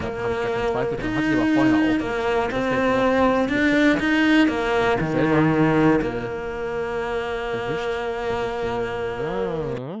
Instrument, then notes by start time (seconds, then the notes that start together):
cello
0.00 A#3
1.01 D#4
2.00 A#3
2.51 C4
3.48 D4
3.99 D#4
4.47 A#3
5.00 D#3
6.01 A#3